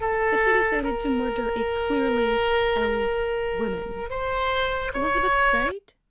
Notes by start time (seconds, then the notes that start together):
0.00 A4
0.83 A#4
4.09 C5
4.93 C#5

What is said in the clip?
that he decided to murder a clearly ill woman. Elizabeth Stride,